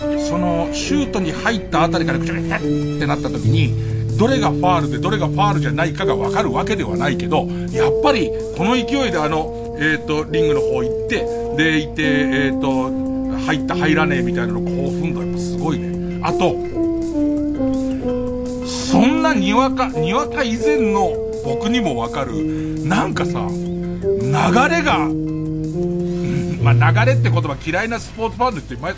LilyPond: \new Staff \with { instrumentName = "tuba" } { \time 4/4 \tempo 4 = 70 d'4 fis4 e4 d4 | a,4 d2 g4 | f4 a4 ais2 | a4 ais4 c'2 |
f2. f'8 e'8 | d'8 c'8 b4 c'4~ c'16 ais8. | a4 ais4 dis4 f4 | g8 f8 dis4 f4 ais,4 | }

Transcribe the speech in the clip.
その、シュートに入ったあたりからぐちゃぐちゃってなった時に、どれがファールでどれがファールじゃないかがわかるわけではないけど、やっぱり、この勢いであの、えっ、ー、と、リングの方行って、で、いて、えっ、ー、と、入った入らねえみたいなの興奮度やっぱすごいね。あと、そんなにわか、にわか以前の僕にもわかる、なんかさ、流れが、まあ流れって言葉嫌いなスポーツファンの人い